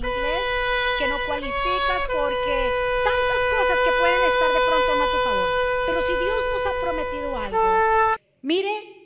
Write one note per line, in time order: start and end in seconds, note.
0.03 1.41 B4
1.41 2.08 C#5
2.08 7.48 B4
7.51 8.17 A4